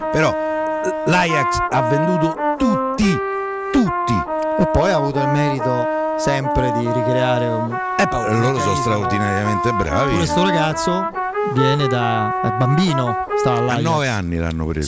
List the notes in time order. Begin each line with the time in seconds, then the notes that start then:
0.00 D#4
1.28 F4
1.72 D#4
2.37 D4
2.58 C4
3.01 G4
3.86 F4
4.26 D#4
5.14 D4
5.59 D#4
6.42 D4
6.84 D#4
7.71 F#4
8.55 F4
9.01 F#4
9.43 F4
9.87 C#4
10.27 D4
10.70 E4
11.14 F#4
11.33 G#4
11.56 A4
11.79 G4
12.00 F#4
12.87 E4
13.06 F#4
13.29 G#4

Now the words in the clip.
Però l'Ajax ha venduto tutti, tutti. E poi ha avuto il merito sempre di ricreare un. Eh, ah, un loro sono straordinariamente bravi. Pure sto ragazzo viene da è bambino, sta A all'Ajax. nove anni l'hanno preso.